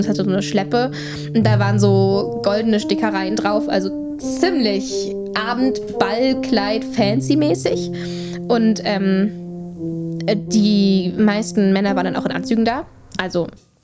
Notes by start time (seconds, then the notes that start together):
0.00 D3
1.41 A#2
2.11 A#3
2.79 D#4
3.49 D4
4.21 C4
4.89 G3
5.60 G#3
5.93 A#3
6.30 C4
6.96 C3
7.69 F3
9.76 E3
10.47 F3
11.87 C4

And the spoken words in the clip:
es hatte so eine Schleppe und da waren so goldene Stickereien drauf, also ziemlich Abendballkleid fancy mäßig und ähm, äh, die meisten Männer waren dann auch in Anzügen da. Also